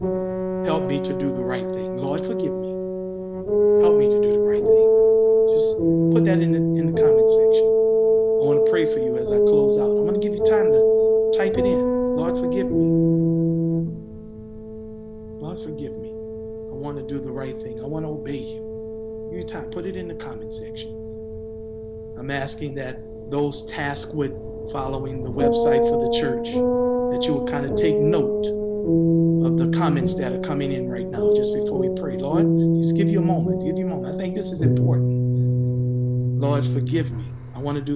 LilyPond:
\new Staff \with { instrumentName = "tuba" } { \time 4/4 \tempo 4 = 52 fis2. gis4 | a4 e4 a2 | gis4 a4 b4 e4 | a1~ |
a1~ | a2 ais4 b4 | gis4 e4 fis4 gis8 fis8 | e4 fis4 b,2 | }